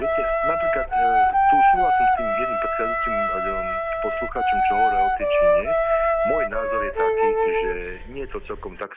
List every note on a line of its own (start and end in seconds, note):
0.00 0.86 E5
0.89 1.32 F#5
1.32 1.75 G5
1.75 2.16 F#5
2.16 4.31 E5
4.32 5.19 F#5
5.19 5.63 D5
5.64 6.50 E5
6.51 6.94 C#5
6.95 7.81 A4